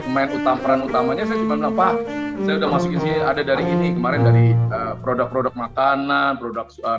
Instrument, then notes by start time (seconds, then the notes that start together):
double bass
0.00 D#4
0.26 D4
0.58 C4
0.89 A#3
1.19 A3
1.78 A#3
2.06 D4
2.35 G3
2.70 F3
2.97 D#3
3.59 F3
4.14 A#2